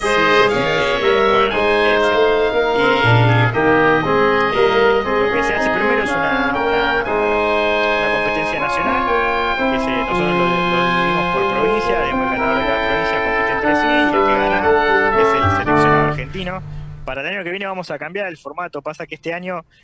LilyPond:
<<
  \new Staff \with { instrumentName = "oboe" } { \time 4/4 \tempo 4 = 119 dis''4 f''4 e''4 gis''4 | f''2. dis''4~ | dis''1 | f''4 g''4 gis''2~ |
gis''2 g''4. gis''8~ | gis''1 | g''2. fis''4 | e''8 fis''16 g''16 fis''4 e''4 d''4 | }
  \new Staff \with { instrumentName = "oboe" } { \time 4/4 c''4 cis''2 c''4~ | c''4 ais'4. gis'8 g'4 | gis'4 ais'4 gis'2~ | gis'4 ais'4 c''2~ |
c''4 cis''2 c''4~ | c''1~ | c''8 ais'8 a'2. | b'4 a'4. g'8 fis'4 | }
  \new Staff \with { instrumentName = "trombone" } { \time 4/4 gis'2 ais'4 dis'4~ | dis'4. c'8 d'4 ais4 | c'4 ais4 c'8 cis'8 dis'8 c'8 | cis'2 dis'2~ |
dis'4 f'2 e'4 | f'1~ | f'8 e'2~ e'8 d'4~ | d'2 cis'4 a4 | }
  \new Staff \with { instrumentName = "tuba" } { \time 4/4 gis4 cis'4 g4 gis4~ | gis16 a8. ais4 ais,4 dis4 | gis4 g4 gis8 ais8 c'8 gis8 | cis'8 c'8 ais4 gis2~ |
gis4 cis'8 c'8 ais4 c'4 | f2~ f8 g8 a8 ais8 | c'4 cis'2 d'4 | g4 a8 g8 a8 g,8 d4 | }
>>